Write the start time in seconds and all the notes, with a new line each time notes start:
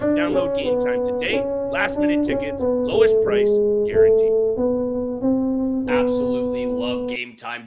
0.00 D4
0.32 C#4
0.63 B3
1.31 C#4
1.95 D4
2.29 C#4
2.59 B3
2.92 A3
3.25 G#3
3.92 A3
4.57 B3
5.21 C4
5.87 B3